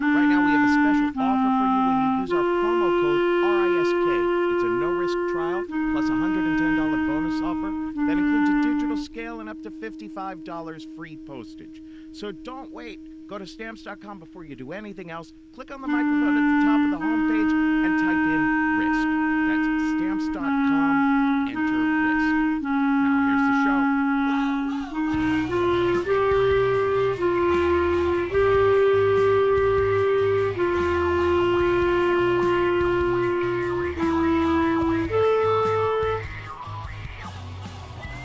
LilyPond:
\new Staff \with { instrumentName = "clarinet" } { \time 4/4 \tempo 4 = 53 d'4 c'4 f'2~ | f'4 dis'2 d'4 | dis'1~ | dis'2 d'4 dis'4~ |
dis'2 cis'4 dis'4 | cis'2 dis'8 f'8 g'4 | f'4 g'2 f'4~ | f'2 e'4 a'4 | }